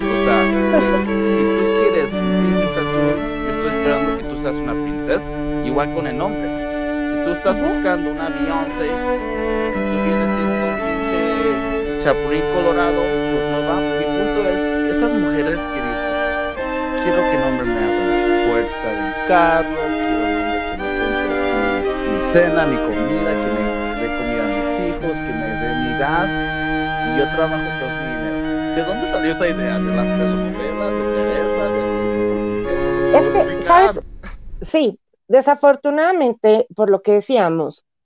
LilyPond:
<<
  \new Staff \with { instrumentName = "violin" } { \time 4/4 \tempo 4 = 57 cis''8 b'8 cis''4 d''4 e''4 | fis''1~ | fis''4~ fis''16 e''2 fis''8.~ | fis''2~ fis''8. g''4 a''16~ |
a''8. f''4 g''4 f''4 g''16~ | g''16 f''8 dis''4 f''2 g''16~ | g''2. fis''4 | dis''4 c''2 cis''4 | }
  \new Staff \with { instrumentName = "violin" } { \time 4/4 g'8 fis'8 e'4 a'2~ | a'1~ | a'16 b'2 a'4.~ a'16~ | a'2~ a'8. d''4 c''16~ |
c''8. ais'2 gis'4 g'16~ | g'4.~ g'16 c''4 ais'4~ ais'16~ | ais'1~ | ais'4 gis'2. | }
  \new Staff \with { instrumentName = "viola" } { \time 4/4 e'4 a'4 d'4. cis'8 | d'1~ | d'2~ d'16 cis'4 d'8.~ | d'2.~ d'8. dis'16~ |
dis'8. f'4 dis'2 d'16~ | d'8. dis'2 d'4 dis'16~ | dis'1~ | dis'2. f'4 | }
  \new Staff \with { instrumentName = "cello" } { \time 4/4 g2 fis8 d8 a4 | d2~ d16 d'4. cis'16~ | cis'16 b8 a8 g4 a4 d8.~ | d4.~ d16 d'4 ais4 c'16~ |
c'8. d'4 dis'2 b16~ | b8. c'8 ais8 gis4 ais4 dis16~ | dis1 | fis4 gis4 gis,4 cis4 | }
>>